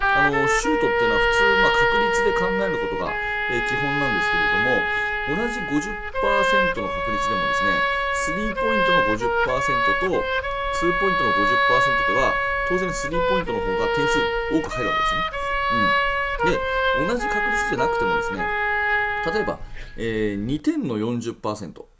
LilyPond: \new Staff \with { instrumentName = "oboe" } { \time 4/4 \tempo 4 = 98 g'8 a'8 ais'2.~ | ais'4 gis'2.~ | gis'2 c''4 cis''4~ | cis''2 c''4 ais'8 cis''8~ |
cis''8 c''8 cis''2.~ | cis''4. b'8 ais'2 | dis''4 cis''4.~ cis''16 ais'16 c''4 | gis'4 ais'4 gis'2 | }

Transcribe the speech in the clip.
あの、シュートっていうのは普通、まあ、確率で考えることが、基本なんですけれども、同じ50%の確率でもですね、スリーポイントの50%と、2ポイントの50%では、当然スリーポイントの方が点数多く入るわけですね。うん。で、同じ確率じゃなくてもですね、例えば、えー2点の40%、